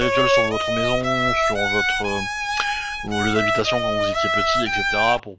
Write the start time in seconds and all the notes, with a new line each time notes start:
0.00 C#5
0.51 D#5
1.03 E5
1.55 F#5
2.04 G#5
3.11 F#5
3.35 E5
3.64 D#5
4.14 E5
4.65 G5